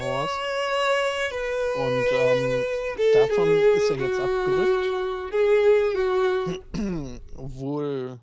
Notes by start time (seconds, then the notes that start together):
0.00 C#5
1.30 B4
2.97 A4
3.29 G#4
3.99 F#4
5.30 G#4
5.94 F#4